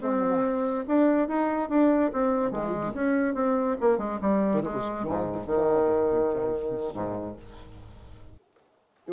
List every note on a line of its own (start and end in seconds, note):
0.00 0.84 C4
0.87 1.28 D4
1.28 1.69 D#4
1.69 2.11 D4
2.12 2.51 C4
2.51 2.93 G#3
2.93 3.34 C#4
3.34 3.76 C4
3.80 3.98 A#3
3.98 4.19 G#3
4.21 4.63 G3
4.63 5.05 G#3
5.08 5.46 G#2
5.46 6.93 D#3
6.93 7.35 G#2